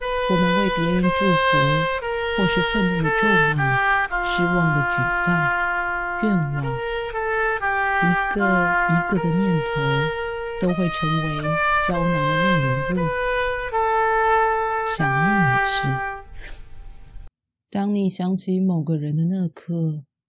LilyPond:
\new Staff \with { instrumentName = "oboe" } { \time 4/4 \tempo 4 = 118 b'2 c''2 | ais'2 a'4 g'4 | f'1~ | f'4 ais'4 a'4 g'4~ |
g'8 f'4. ais'2~ | ais'4 dis''4. d''4 c''8~ | c''4. b'4. a'4~ | a'4. g'2~ g'8 | }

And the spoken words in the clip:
我们为别人祝福，或是愤怒的咒骂、失望的沮丧、愿望，一个一个的念头都会成为胶囊的内容物。想念也是。当你想起某个人的那刻，